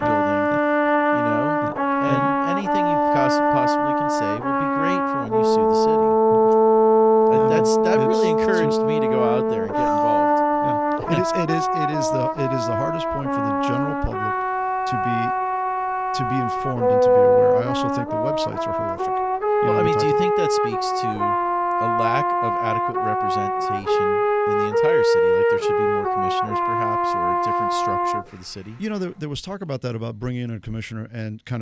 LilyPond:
\new Staff \with { instrumentName = "trombone" } { \time 4/4 \tempo 4 = 68 d'2 cis'4 d'4~ | d'4 cis'4 a2~ | a2. d'4~ | d'8 e'8 fis'8 dis'8 e'4 cis'4 |
fis'2. b4 | cis'8 dis'8 e'8 fis'8 gis'4. fis'8 | f'2 fis'4 gis'4 | ais'4 gis'8 fis'8 f'2 | }